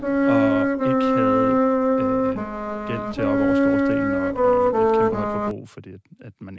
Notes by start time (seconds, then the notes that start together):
0.00 C#4
0.78 C4
2.35 G#3
3.15 C#4
4.34 B3
4.71 A3
5.11 G#3